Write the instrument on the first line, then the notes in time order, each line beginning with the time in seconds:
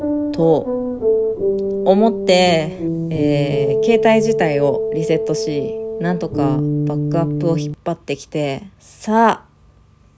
tuba
0.00 D4
0.34 C#4
0.64 B3
1.00 A3
1.39 G3
2.45 F#3
2.78 E3
3.14 D3
3.49 A3
6.32 D3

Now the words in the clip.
と思ってえー携帯自体をリセットしなんとかバックアップを引っ張ってきてさ